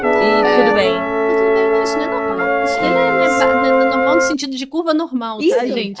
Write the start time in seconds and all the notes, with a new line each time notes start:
0.00 B3 D4 G#4 E5
0.42 D5
0.78 A3 C#4 A4 E5
2.38 C#5 F5
2.79 C4 C5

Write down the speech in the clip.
E É. tudo bem. tá tudo bem, não, isso não é normal. Isso, daí não é, é Isso. não é normal no sentido de curva normal, tá, Isso, gente?